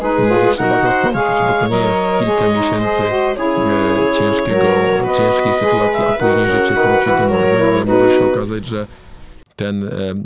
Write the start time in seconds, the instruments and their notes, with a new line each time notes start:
0.00 bassoon G#3, saxophone D#4, viola G#4, clarinet B4
0.27 saxophone F4
0.56 bassoon D#4, saxophone F#4, viola A#4, clarinet F#5
0.85 viola C5
1.12 bassoon G#3, saxophone G#4, viola C#5, clarinet F5
1.68 bassoon F#3, saxophone A#4, clarinet D#5
2.24 bassoon G#3, saxophone G#4
2.52 saxophone D#4
2.80 saxophone G#4, viola C5
3.08 saxophone F#4
3.35 bassoon C#3, saxophone E4, viola G#4, clarinet C#5
4.48 bassoon F#3, saxophone F#4, viola A#4
5.03 bassoon B3, viola B4, clarinet D#5
5.59 bassoon G#3, saxophone G#4
5.92 clarinet E5
6.18 bassoon D#3, saxophone F#4, clarinet F#5
6.43 bassoon C#3, viola A#4
6.74 bassoon D#3, viola B4
7.04 bassoon E3
7.28 bassoon F#3, viola A#4, clarinet C#5
7.56 saxophone E4
7.84 bassoon B2, saxophone D#4, viola F#4, clarinet B4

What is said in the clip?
może trzeba zastąpić, bo to nie jest kilka miesięcy e, ciężkiego, ciężkiej sytuacji, a później życie wróci do normy, ale może się okazać, że ten e,